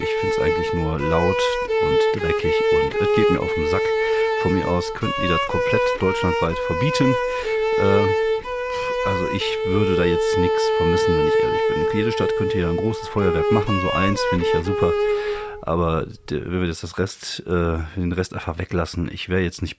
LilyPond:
\new Staff \with { instrumentName = "violin" } { \time 4/4 \tempo 4 = 123 a'2 b'4. a'8~ | a'8 gis'8 a'4 gis'4 a'4~ | a'2~ a'16 cis''4 b'8.~ | b'16 ais'4 b'2 a'8.~ |
a'4~ a'16 b'2 a'8.~ | a'1~ | a'2. gis'4 | cis''4 b'8 a'8 gis'2 | }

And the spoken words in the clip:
Ich find's eigentlich nur laut und dreckig und es geht mir auf den Sack. Von mir aus könnten die das komplett deutschlandweit verbieten. Äh, also ich würde da jetzt nichts vermissen, wenn ich ehrlich bin. Jede Stadt könnte ja ein großes Feuerwerk machen, so eins finde ich ja super. Aber wenn wir das, das Rest, äh, den Rest einfach weglassen, ich wäre jetzt nicht